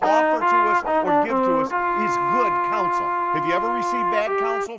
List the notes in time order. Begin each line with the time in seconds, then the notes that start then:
0.02 D#4
0.40 F4
0.86 D#4
1.06 D4
1.28 C4
1.70 F4
4.26 G4